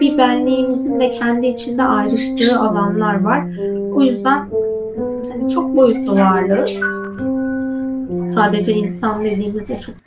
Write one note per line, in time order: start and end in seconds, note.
0.00 0.45 D4
0.45 0.88 C4
0.88 1.77 A#3
1.79 2.68 C4
2.68 3.57 F3
3.57 4.46 G3
4.50 4.95 A3
4.97 5.38 B3
5.38 6.28 C4
6.28 7.18 G3
7.18 8.07 C4
8.07 8.97 F3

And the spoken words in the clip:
bir benliğimizin de kendi içinde ayrıştığı alanlar var. O yüzden hmm, hani çok boyutlu varlığız. Sadece insan dediğimizde çok